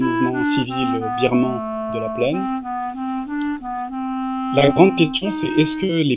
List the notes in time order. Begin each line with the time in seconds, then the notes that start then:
0.00 E4
0.31 D4
0.67 C4
0.99 B3
1.30 A3
2.29 C4
2.61 B3
2.93 C4
3.26 D4
3.60 B3
3.89 C4
5.21 D#4